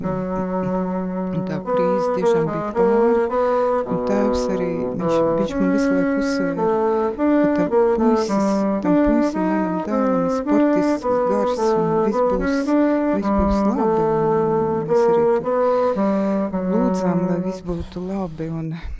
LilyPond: \new Staff \with { instrumentName = "bassoon" } { \time 4/4 \tempo 4 = 109 fis2. b4 | ais8 gis8 ais4 b4 b,4~ | b,4 e4 cis'2 | a4 d'4 ais8 a8 g4 |
d'4 dis'4 c'4 d'4 | b4 a4 b8 cis'8 d'4 | g4 a2 ais4 | b4 g4 fis2 | }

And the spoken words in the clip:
Un, Un tā krīze tiešām bija pāri, un tēvs arī, viņš, viņš man visu laiku uzsvēra, ka tam puisis, tam puisim, manam dēlam ir sportisks gars, un viss būs, viss būs labi, un, un mēs arī tur lūdzām, lai viss būtu labi, un,